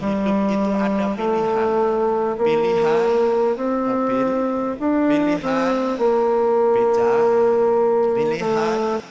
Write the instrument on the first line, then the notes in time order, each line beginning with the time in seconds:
bassoon
0.00 G3
1.16 A3
2.37 A#3
3.56 C4
4.79 D4
5.42 C4
5.97 A#3
8.38 A3